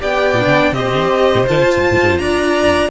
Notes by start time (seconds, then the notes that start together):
0.00 B3 G4 D5 G5
0.39 D4
0.72 C4 G4 C5 D#5
1.46 F4 A5
2.18 D4 D5 A#5